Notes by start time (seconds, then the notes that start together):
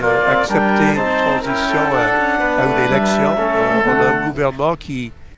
0.00 A#3 F4 D5
0.23 C4
0.48 G3 D4 A#4 G5
0.94 C4 D#4 C5 A5
1.41 C#4 E4 A#4 G5
1.68 A4
1.91 D4 F#5
2.17 C#4
2.39 B3 B4
2.63 A3
2.89 G3 E5
3.35 A3 C#4 A4
3.85 D3 A3 F#5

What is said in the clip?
accepter une transition à, à une élection. Euh, on, mm-hmm. a un gouvernement qui,